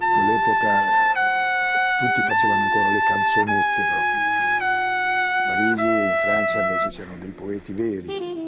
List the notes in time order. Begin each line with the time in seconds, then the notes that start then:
0.00 A5
1.15 F#5
2.29 A5
3.46 G#5
4.60 F#5
5.77 E5